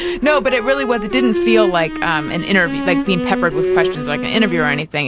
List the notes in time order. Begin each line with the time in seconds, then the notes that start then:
0.00 F4
0.22 F#4
0.46 G#4
1.11 F#4
1.32 F4
1.73 D#4
2.62 C#4
3.04 B3
3.51 F#3
3.94 B3